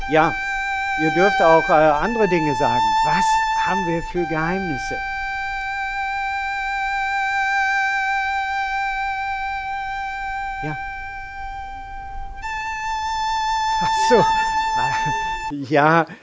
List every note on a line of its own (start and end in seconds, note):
0.00 2.04 G5
2.04 4.11 A5
4.15 12.41 G5
12.41 15.50 A5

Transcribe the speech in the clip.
Ja. Ihr dürft auch äh, andere Dinge sagen. Was haben wir für Geheimnisse? Ach so. Ja,